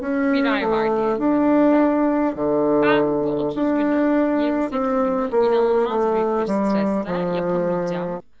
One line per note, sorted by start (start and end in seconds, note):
0.00 0.59 C#4
0.59 1.18 A3
1.18 2.35 D4
2.35 3.52 D3
3.54 4.71 D4
4.71 5.29 C4
5.30 5.88 A#3
5.88 6.46 A3
6.46 7.05 G3
7.06 8.20 F3